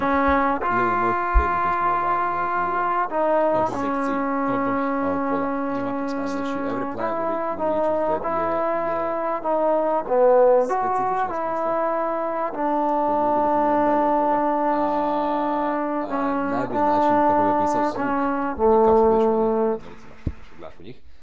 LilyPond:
\new Staff \with { instrumentName = "trombone" } { \time 4/4 \tempo 4 = 97 cis'4 f'2.~ | f'4 dis'4 cis'2~ | cis'2.~ cis'16 e'8.~ | e'16 dis'4 e'2 dis'8.~ |
dis'16 b4 fis'4 e'4.~ e'16~ | e'16 d'2.~ d'8.~ | d'2 cis'4 d'4~ | d'4 cis'4 a2 | }